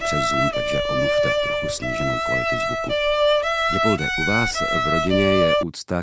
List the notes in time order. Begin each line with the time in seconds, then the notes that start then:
0.00 E5
0.52 D5
1.81 E5
2.89 D5
3.43 E5
3.98 F#5
4.54 E5
5.09 D5